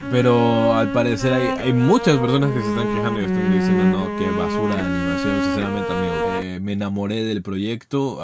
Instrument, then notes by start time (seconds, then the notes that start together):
cello
0.01 C#4
1.19 C4
1.61 A#3
2.41 G#3
3.19 F#3
3.98 G#3
4.80 C#4
5.62 A#3